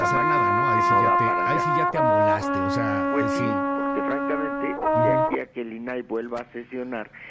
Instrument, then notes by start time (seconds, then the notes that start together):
trombone
0.00 F4
1.94 D#4
2.39 C#4
4.83 D#4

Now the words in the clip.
hacer nada no ahí sí ya te ahí sí ya te amolaste o sea pues eh, sí, porque francamente de aquí a que el INAI vuelva a sesionar